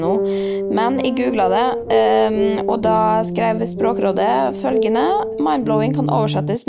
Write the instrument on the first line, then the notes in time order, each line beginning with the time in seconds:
tuba
0.01 G3
0.94 C4
1.39 A#3
1.86 A3
2.34 G3
2.82 F3
3.75 G3
4.69 A3
5.62 D3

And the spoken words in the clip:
nå? Men jeg googla det, um, og da skrev Språkrådet følgende Mindblowing kan oversettes